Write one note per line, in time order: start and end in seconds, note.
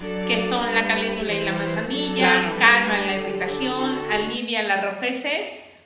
0.00 0.60 F#3
0.00 1.25 D4
0.00 0.60 A4
0.00 0.60 D5
0.60 1.25 G3
0.60 1.85 G4
0.60 1.23 B4
1.26 1.87 E3
1.26 1.86 E4
1.26 1.88 C5
1.86 2.50 F#3
1.86 4.36 D4
1.86 2.48 A4
1.86 2.81 A4
2.48 3.12 G3
2.48 3.10 B4
2.82 3.75 G4
3.14 4.38 D3
3.14 4.38 A4
3.75 4.38 F#4